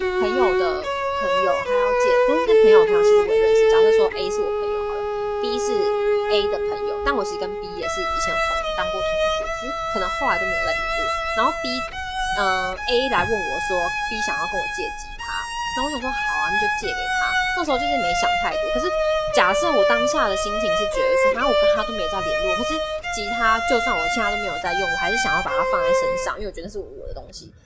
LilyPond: \new Staff \with { instrumentName = "violin" } { \time 4/4 \tempo 4 = 73 fis'4 cis''4 b'4 a'8 gis'8 | a'4 gis'2.~ | gis'4. e''4 dis''4 e''8~ | e''2~ e''8 fis''4 gis''8~ |
gis''2~ gis''8 ais''4 gis''8~ | gis''8 fis''4 f''4 dis''4 d''8~ | d''8 dis''4 c''8 d''8 dis''4. | f''2 g''4 c''4 | }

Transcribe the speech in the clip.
朋友的朋友还要借，但是那朋友朋友其实我也认识。假设说 A 是我朋友好了，B 是 A 的朋友，但我其实跟 B 也是以前有同当过同学，只是可能后来都没有再联络。然后 B，嗯，A 来问我说，B 想要跟我借吉他。那我想说好啊，那就借给他。那时候就是没想太多。可是假设我当下的心情是觉得说，好像我跟他都没在联络。可是吉他就算我现在都没有在用，我还是想要把它放在身上，因为我觉得是我的东西。